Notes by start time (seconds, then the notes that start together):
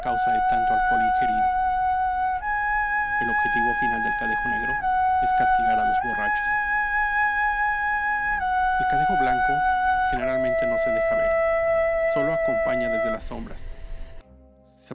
0.00 F#5
2.41 G#5
4.81 F#5
6.00 G#5
8.38 F#5
10.19 E5